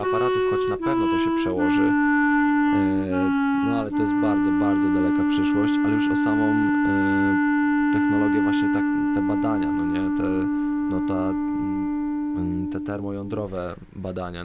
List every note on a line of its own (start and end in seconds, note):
0.00 0.78 F#4
0.78 1.54 E4
1.54 3.07 D4
3.07 3.85 C#4
3.88 13.43 D4